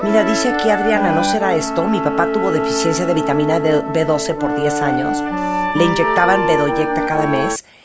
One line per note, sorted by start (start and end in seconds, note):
0.00 0.48 C#4
0.00 0.47 E4
0.00 0.92 A4
0.00 0.46 E5
0.46 1.39 D4
0.46 0.93 D4
0.46 0.92 F#5
0.93 1.37 G3
0.93 1.38 B4
0.93 1.39 G5
1.37 4.34 A3
1.37 4.34 C#4
1.37 5.24 A4
1.37 4.37 E5
4.34 5.26 D3
4.34 5.72 D4
4.34 5.29 F#5
5.24 5.73 F#3
5.24 7.08 D5
5.24 5.75 A5
5.73 5.96 G3
5.73 6.21 G4
5.73 6.20 A#5
5.99 6.20 A3
6.20 7.12 A#3
6.20 6.66 F4
6.20 6.66 A5
6.66 6.86 E4
6.66 7.56 G5
6.86 7.09 D4
7.11 7.56 A3
7.11 7.56 E4
7.11 7.56 C#5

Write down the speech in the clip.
Mira, dice aquí Adriana, ¿no será esto? Mi papá tuvo deficiencia de vitamina B12 por 10 años. Le inyectaban bedoyecta cada mes.